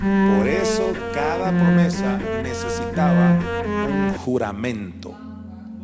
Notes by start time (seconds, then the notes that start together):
0.01 G3
0.45 A3
0.97 A#3
1.44 F3
1.94 G3
2.22 A3
2.44 A#3
2.95 F3
3.41 A#3
3.64 G#3
3.88 G3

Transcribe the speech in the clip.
Por eso cada promesa necesitaba un juramento.